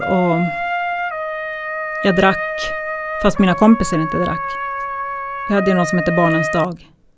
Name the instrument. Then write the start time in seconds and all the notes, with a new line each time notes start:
trumpet
0.00 F5
1.10 D#5
3.35 C#5
5.56 D#5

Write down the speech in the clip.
Och jag drack. Fast mina kompisar inte drack. Vi hade ju något som hette Barnens dag.